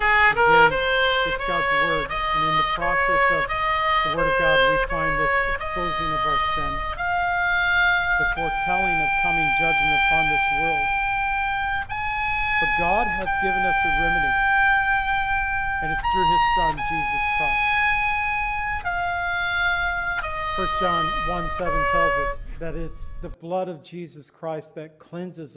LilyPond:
\new Staff \with { instrumentName = "oboe" } { \time 4/4 \tempo 4 = 86 gis'8 ais'8 c''4 cis''4 dis''4 | cis''4 dis''4 c''4 cis''4 | dis''2 f''2 | g''1~ |
g''4 gis''2 g''4~ | g''2. ais''4 | gis''2. f''4~ | f''4 dis''2 cis''4 | }